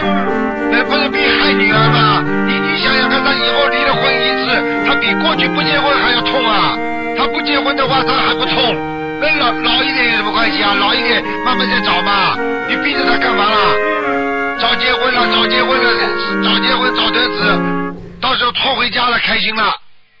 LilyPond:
<<
  \new Staff \with { instrumentName = "trumpet" } { \time 4/4 \tempo 4 = 107 g'2. a'4 | ais'4 c''4 d''4 dis''4 | f''4 g''2 f''4~ | f''2 g''2~ |
g''2.~ g''8 gis''8 | ais''4 gis''4 fis''4 f''4 | dis''4 f''4 fis''4 f''8 dis''8 | cis''2 c''4 cis''4 | }
  \new Staff \with { instrumentName = "trumpet" } { \time 4/4 d'2 g'4 fis'4 | g'4 f'2 g'4 | ais'4. gis'8 ais'8 g'8 c''4 | ais'1~ |
ais'2. c''4 | cis''4 c''4 ais'4 gis'8 ais'8 | c''4 cis''2 c''4 | ais'2 gis'2 | }
  \new Staff \with { instrumentName = "clarinet" } { \time 4/4 ais8 c'8 d'8 c'8 d'2~ | d'4 c'4 ais4. c'8 | d'4 dis'2.~ | dis'4 d'4 dis'2~ |
dis'1~ | dis'2 cis'8 dis'8 f'8 fis'8 | gis'2 ais'4 f'4~ | f'4 dis'2 cis'4 | }
  \new Staff \with { instrumentName = "double bass" } { \time 4/4 g8 a8 ais8 a8 ais8 g8 d4 | g4 a4 ais4 dis4 | ais8 gis8 g8 f8 dis4 gis4 | ais2 dis2~ |
dis2 dis'8 d'8 c'8 ais8 | gis8 g8 gis4 ais8 c'8 cis'4 | gis4 cis'4 ais4 a4 | ais8 gis8 g4 gis4 f4 | }
>>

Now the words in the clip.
嗯，那不是逼害女儿吗？你你想想看，他以后离了婚一次，他比过去不结婚还要痛啊！他不结婚的话，他还不痛。那老老一点有什么关系啊？老一点慢慢再找嘛。你逼着他干嘛啦？嗯，早结婚了，早结婚了，早结婚早得子，到时候拖回家了，开心了。